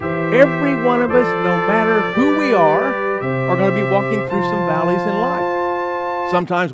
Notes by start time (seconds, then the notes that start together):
0.00 E3 G4 C5 E5
1.08 F3 A4 D5
2.12 G3 G4 B4
3.21 C3 C5 E5
4.29 F3 F4 A5
5.35 F4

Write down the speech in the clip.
Every one of us, no matter who we are, are going to be walking through some valleys in life. Sometimes